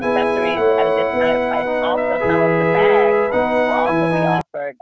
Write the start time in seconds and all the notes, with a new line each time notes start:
0.00 B3 E4 G#4 G#5
0.56 A3 C#5 F#5
1.13 B3 B4
1.65 D#4
1.96 E5
2.20 E3 G#4
2.75 G#3
3.31 B3 D#4 F#5
3.85 E3 E4 G#5
4.11 D#4